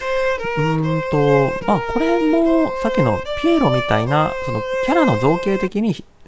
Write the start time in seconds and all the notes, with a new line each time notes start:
0.00 C5
0.38 A#4
0.83 C5
1.61 A#4
2.45 C5
3.25 D5
4.06 C5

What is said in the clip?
うんと、まあ、これも、さっきのピエロみたいな、そのキャラの造形的に、